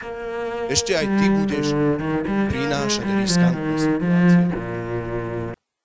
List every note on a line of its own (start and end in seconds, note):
0.01 1.00 A#3
1.00 1.50 G3
1.51 1.99 D3
1.99 2.25 D#3
2.27 2.50 G3
2.50 2.76 A#3
2.77 3.02 G#3
3.03 3.28 G3
3.28 3.52 F3
3.52 4.00 D#3
4.00 4.50 F3
4.55 5.54 A#2